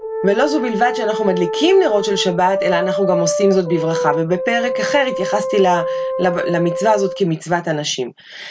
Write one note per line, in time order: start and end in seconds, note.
0.00 2.42 A4
2.44 3.64 D5
3.64 4.24 B4
4.27 7.26 C5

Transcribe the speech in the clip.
ולא זו בלבד שאנחנו מדליקים נרות של שבת, אלא אנחנו גם עושים זאת בברכה. ובפרק אחר התייחסתי למצווה הזאת כמצוות אנשים.